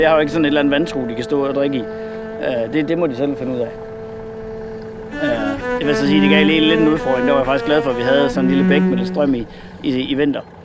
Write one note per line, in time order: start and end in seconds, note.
0.00 5.12 A3
5.12 5.35 D4
5.35 5.59 C#4
5.60 5.82 B3
5.82 6.04 A3
6.04 6.50 G3
6.50 6.96 A3
6.97 7.44 B3
7.45 7.90 A#3
7.90 8.34 B3
8.34 9.27 F#3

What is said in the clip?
jeg har jo ikke sådan et eller andet vandtru, de kan stå og drikke i. Uh, det, det må de selv finde ud af. Uh, jeg vil så sige, det gav lige lidt en udfordring. Der var jeg faktisk glad for, at vi havde sådan en lille bæk med lidt strøm i, i, i vinter.